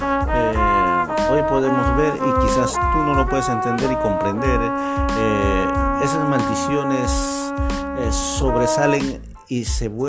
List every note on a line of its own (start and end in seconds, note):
0.00 0.27 C#4
0.27 0.55 D#4
0.55 1.08 F4
1.08 1.62 D#4
1.63 2.18 C#4
2.18 2.72 C4
2.74 3.27 F4
3.27 3.81 F#4
3.83 4.35 D#4
4.35 8.44 C#4
8.47 9.00 D#4